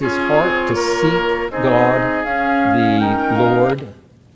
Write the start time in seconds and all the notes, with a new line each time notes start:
0.00 C#4 F4 G#4 C#5
0.38 C4
0.74 A#3 A#4
1.50 C4 D#4 G#4 D#5
2.24 C#4 F5
2.99 D#4 A#4 G5
3.36 F5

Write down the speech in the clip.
his heart to seek God, the Lord,